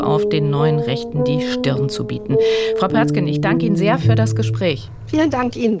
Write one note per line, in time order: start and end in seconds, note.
0.00 0.56 G#3
0.56 1.14 A#3
1.16 1.72 B3
1.72 2.30 G#3
2.30 2.88 A3
2.89 3.43 D3
3.43 4.01 E3
4.02 4.60 A2